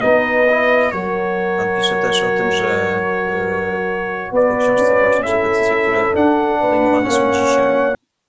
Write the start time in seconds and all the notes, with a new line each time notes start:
0.00 B3 D#4 B4 D#5
0.49 E4
0.91 F#3 F#4 A#4 C#5
4.31 B3 B4 D5
4.78 C#4
5.23 E4 A4 E5
6.14 D4 F#5
6.60 B4
7.01 A#3 C#4 C#5